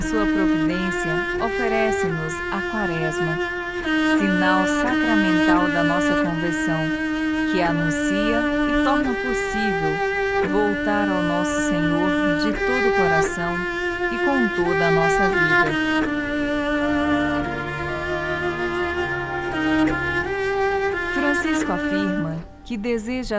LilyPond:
\new Staff \with { instrumentName = "cello" } { \time 4/4 \tempo 4 = 86 dis'4 f'4 g'4 f'4~ | f'4. dis'8 d'4 dis'4 | d'4 dis'2 d'4~ | d'4 g'2 d'4~ |
d'2 g'4 f'4~ | f'4 g'4 f'8 dis'8 d'4~ | d'4 f'2. | dis'8 f'8 g'4 f'8. dis'16 d'4 | }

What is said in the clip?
sua providência, oferece-nos a Quaresma, sinal sacramental da nossa conversão, que anuncia e torna possível voltar ao nosso Senhor de todo o coração e com toda a nossa vida. Francisco afirma que deseja